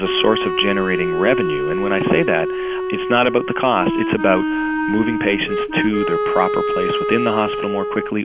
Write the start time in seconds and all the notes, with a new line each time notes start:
0.02 F#4
3.75 E4
4.15 D#4
5.45 G#4
5.68 D#4
5.90 G#4